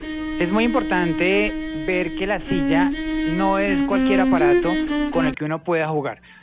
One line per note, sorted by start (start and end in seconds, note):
0.01 2.45 D#4
2.47 2.93 C#4
2.93 3.66 D#4
3.66 3.90 C#4
3.90 4.39 C4
4.39 4.63 F4
4.63 4.87 D#4
4.88 5.12 D4
5.14 5.34 C4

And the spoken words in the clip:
Es muy importante ver que la silla no es cualquier aparato con el que uno pueda jugar.